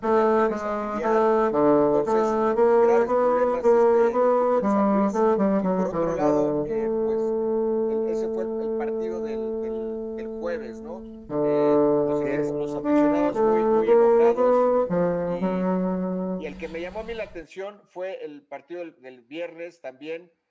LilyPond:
\new Staff \with { instrumentName = "bassoon" } { \time 4/4 \tempo 4 = 117 a4 gis4 a4 d4 | a4 ais4 b4 ais4 | b4 g4 a8 g8 fis8 e8 | d4 a2.~ |
a1~ | a2 d2~ | d4 d'4 a4 ais4 | b4 f4 fis2 | }